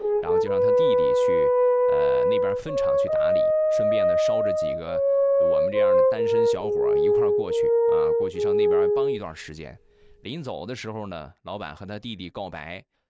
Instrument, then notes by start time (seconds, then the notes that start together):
horn
0.00 G#4
0.25 A4
0.45 B4
2.65 C#5
3.07 D#5
4.85 C#5
5.72 C5
6.15 A#4
6.60 G#4
7.46 A#4
8.33 G#4